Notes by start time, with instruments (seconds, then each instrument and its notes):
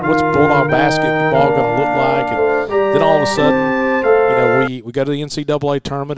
0.00 tuba D#3, trombone F4, horn A#4, trumpet F5
0.35 tuba D3
0.68 tuba D#3, trombone D#4, trumpet G5
1.34 tuba A#3, trombone D4, trumpet F5
2.34 tuba A3, horn C5
2.68 tuba G3, trombone G4, horn D5, trumpet A#5
3.35 tuba C4, horn C5, trumpet A5
4.03 tuba A3, trombone A4, trumpet F5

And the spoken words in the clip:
What's Bulldog basketball going to look like? And then all of a sudden, you know, we, we go to the NCAA tournament.